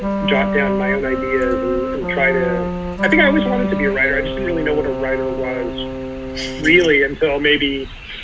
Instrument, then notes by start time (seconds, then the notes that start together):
bassoon
0.00 G3
1.00 C4
2.01 F3
2.97 G3
3.96 C3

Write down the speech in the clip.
jot down my own ideas and, and try to. I think I always wanted to be a writer. I just didn't really know what a writer was, really, until maybe